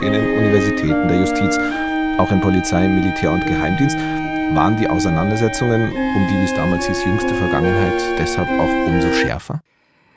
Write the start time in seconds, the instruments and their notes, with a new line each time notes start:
0.00 tuba C4, viola D#4 G#4, trumpet D#5
0.84 viola A#3 A#4, tuba D4, trumpet F5
1.70 tuba D#4, viola D#4, trumpet G5
3.42 tuba D#3
4.23 tuba D#4
5.07 tuba C#4
5.91 tuba C4, viola C5, trumpet G#5
6.76 tuba C#4, viola F4 C#5
7.20 tuba C4
7.58 tuba A#3, trumpet G5
8.47 tuba C4, viola E4 C5
8.90 viola A#4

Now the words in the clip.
in den Universitäten, der Justiz auch in Polizei, Militär und Geheimdienst, waren die Auseinandersetzungen um die, wie es damals hieß, jüngste Vergangenheit deshalb auch umso schärfer?